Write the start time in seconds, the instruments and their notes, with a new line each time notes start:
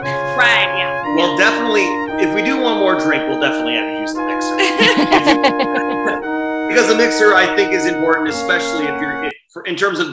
0.00 tuba C#3, trombone F4, horn C#5, trumpet G#5
1.04 tuba D4, horn A#4, trumpet A#5
2.07 tuba D#4, trombone D#4, trumpet G5
4.13 trombone F4, horn B4, trumpet G#5
5.17 tuba D4, horn A#4
6.20 tuba D#4, trombone D#4, trumpet F#5
8.28 tuba A#3, trombone C#4, trumpet F5
8.80 trumpet F#5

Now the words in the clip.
Right? Yeah. Well, definitely, if we do one more drink, we'll definitely have you use the mixer. because the mixer I think is important, especially if you're it, for, in terms of